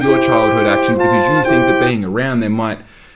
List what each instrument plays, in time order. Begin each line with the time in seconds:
0.00 tuba E4, trombone G4, trumpet G5
0.06 horn C5
0.96 tuba F4, trombone F4, trumpet A5
1.44 tuba E4, trombone G4, trumpet G5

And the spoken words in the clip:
your childhood actions because you think that being around them might